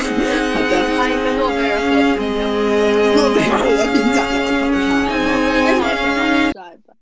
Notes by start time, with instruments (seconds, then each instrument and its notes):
0.00 cello C4, viola D#4, violin G#4 F#5
1.45 cello C#4, viola C#4, violin F5
2.16 cello G#3, viola C4, violin D#5
3.63 viola C#4, cello C#4, violin F5
4.72 violin F#5
5.06 cello C4, viola D#4, violin G#5
5.81 viola C#4, cello C#4, violin F5
6.16 viola D#4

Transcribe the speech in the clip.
好的，颁一个诺贝尔和平奖。诺贝尔和平奖在我头上，让诺贝但是超手老师来吧。